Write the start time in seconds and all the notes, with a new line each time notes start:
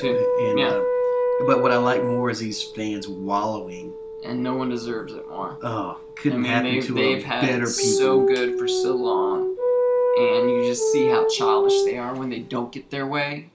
0.00 B4
2.36 A4
7.77 G4
8.37 F#4
9.57 B4
10.77 A4
11.37 G4